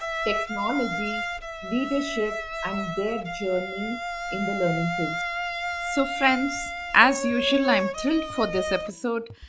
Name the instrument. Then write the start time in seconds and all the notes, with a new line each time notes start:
violin
0.00 E5
0.46 F5
1.41 E5
3.24 F5
7.00 C#5
7.94 D#5